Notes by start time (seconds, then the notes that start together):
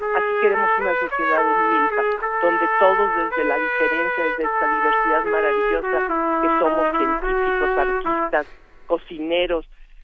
0.00 G#4
0.53 A4
0.80 B4
1.11 C#5
1.37 A4
1.91 G#4
2.21 A4
3.31 B4
4.42 A4
5.24 G#4
5.82 F#4
6.09 E4
6.65 D#4
6.93 E4
7.22 F#4
8.04 E4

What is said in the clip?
Así queremos una sociedad en milpa, donde todos desde la diferencia, desde esta diversidad maravillosa, que somos científicos, artistas, cocineros,